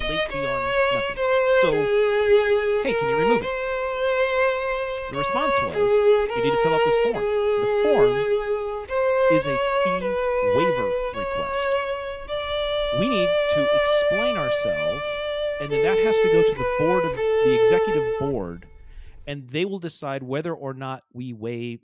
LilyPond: \new Staff \with { instrumentName = "violin" } { \time 4/4 \tempo 4 = 105 dis''8 cis''4. c''4 gis'4~ | gis'4 ais'4 c''2~ | c''4 cis''4 gis'4 ais'4~ | ais'8 gis'2. c''8~ |
c''8 cis''4 b'2 cis''8~ | cis''4. d''2~ d''8~ | d''2.~ d''8 a'8~ | a'4 b'4 a'2 | }